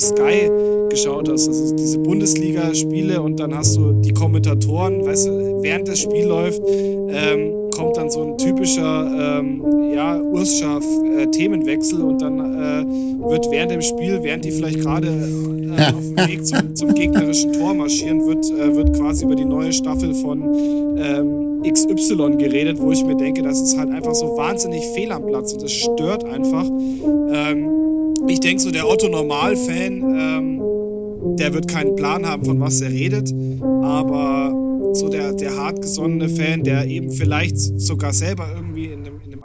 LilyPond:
\new Staff \with { instrumentName = "tuba" } { \time 4/4 \tempo 4 = 50 gis4 dis2 gis,4 | g4 gis8 g8 gis8 ais8 c'4 | d'4 dis'4 c'4 ais4 | dis2 d'4 dis'8 d'8 |
c'4 d'4 dis'8 d'8 c'4 | ais4 gis8 ais8 c'8 d'8 dis'8 c'8 | a8 b8 c'8 gis8 f8 g8 c4 | c'4 g4 e8 c8 g,4 | }